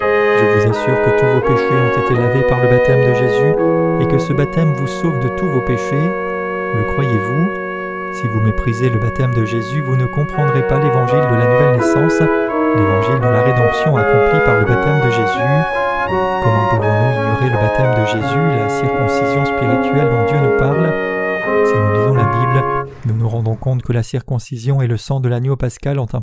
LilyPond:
<<
  \new Staff \with { instrumentName = "trumpet" } { \time 4/4 \tempo 4 = 84 dis''4 b'4 cis''4 dis''4~ | dis''4 cis''2.~ | cis''1~ | cis''2.~ cis''8 dis''8~ |
dis''8 b'4 cis''4 dis''4 f''8~ | f''8 fis''4 gis''4 ais''4 gis''8~ | gis''4 fis''8 f''2~ f''8~ | f''4 dis''2 cis''4 | }
  \new Staff \with { instrumentName = "horn" } { \time 4/4 c''4 gis'4 fis'2 | gis'2 fis'2~ | fis'1~ | fis'2~ fis'8 ais'4 b'8~ |
b'8 gis'4 ais'4 b'8 dis''8 cis''8 | b'8 ais'4 cis''2~ cis''8~ | cis''8 c''4 gis'2~ gis'8 | ais'2 gis'2 | }
  \new Staff \with { instrumentName = "trombone" } { \time 4/4 gis'4 dis'4 cis'4 b4~ | b2 ais2~ | ais1~ | ais2~ ais8 fis'4.~ |
fis'8 e'2 fis'4 gis'8~ | gis'8 cis'8 fis'4 f'8 fis'8 f'8 dis'8 | cis'8 dis'4 cis'2~ cis'8~ | cis'2 c'4 f'4 | }
  \new Staff \with { instrumentName = "tuba" } { \time 4/4 gis2 ais4 b4 | gis4 e4 fis2~ | fis1~ | fis2.~ fis8 b8~ |
b8 e'4 dis'8 cis'8 b8 ais8 gis8~ | gis8 fis4 cis'4 fis4 gis8~ | gis4. cis4 cis'4 c'8 | ais8 gis8 fis4 gis4 cis4 | }
>>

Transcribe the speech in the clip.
Je vous assure que tous vos péchés ont été lavés par le baptême de Jésus et que ce baptême vous sauve de tous vos péchés. Le croyez-vous? Si vous méprisez le baptême de Jésus, vous ne comprendrez pas l'évangile de la nouvelle naissance, l'évangile de la rédemption accompli par le baptême de Jésus. Comment pouvons-nous ignorer le baptême de Jésus, la circoncision spirituelle dont Dieu nous parle? Si nous lisons la Bible, nous nous rendons compte que la circoncision et le sang de l'agneau pascal ont un